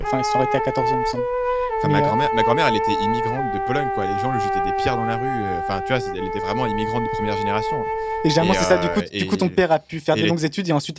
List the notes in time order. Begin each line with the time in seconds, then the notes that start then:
0.02 G#4
0.57 A4
1.14 B4
1.69 A4
3.36 G4
6.16 A4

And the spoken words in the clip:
Enfin, ils sont arrêtés à 14 ans, il me semble ma euh, grand-mère, ma grand-mère, elle était immigrante de Pologne, quoi. Les gens lui jetaient des pierres dans la rue. Euh, enfin, tu vois, elle était vraiment immigrante de première génération. Et généralement, c'est ça. Du coup, euh, du coup, ton père a pu faire des longues études et ensuite,